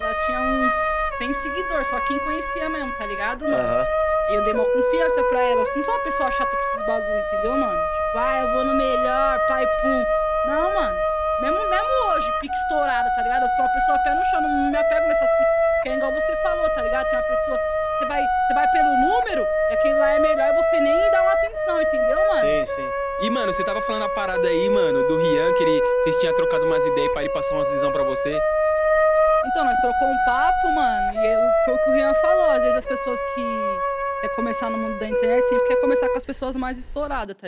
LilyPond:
\new Staff \with { instrumentName = "flute" } { \time 4/4 \tempo 4 = 53 dis''4 cis''2 dis''4 | b'4 cis''4 dis''2~ | dis''2. fis''4~ | fis''4 e''4 dis''2 |
fis''4 dis''4 e''4 dis''4 | cis''4. b'2~ b'8 | cis''4 dis''4 fis''4. e''8 | dis''4 cis''2 b'4 | }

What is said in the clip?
Ela tinha uns 100 seguidores, só quem conhecia mesmo, tá ligado, mano? Aham. Aí eu dei uma confiança pra ela. Eu não sou uma pessoa chata pra esses bagulho, entendeu, mano? Tipo, ah, eu vou no melhor, pai, pum. Não, mano. Mesmo, mesmo hoje, pique estourada, tá ligado? Eu sou uma pessoa pé no chão, não me apego nessas fitas. Porque é igual você falou, tá ligado? Tem uma pessoa. Você vai, você vai pelo número, e aquele lá é melhor e você nem dá uma atenção, entendeu, mano? Sim, sim. E, mano, você tava falando a parada aí, mano, do Rian, que ele, vocês tinham trocado umas ideias e para ele passou umas visão pra você. Então, nós trocou um papo, mano, e eu- foi o que o Rian falou. Às vezes as pessoas que quer começar no mundo da internet sempre quer começar com as pessoas mais estouradas, tá